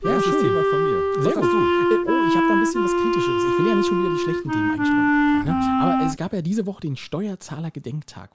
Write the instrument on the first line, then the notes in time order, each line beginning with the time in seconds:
clarinet
0.02 G4
1.39 F4
2.05 E4
2.72 F4
4.45 D#4
4.76 D4
5.45 C4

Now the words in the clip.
Ja, Erstes schön. Thema von mir. Sehr Was gut. sagst du? Äh, Oh, ich habe da ein bisschen was Kritischeres. Ich will ja nicht schon wieder die schlechten Themen einstreuen. Ah. Ne? Aber es gab ja diese Woche den Steuerzahler-Gedenktag.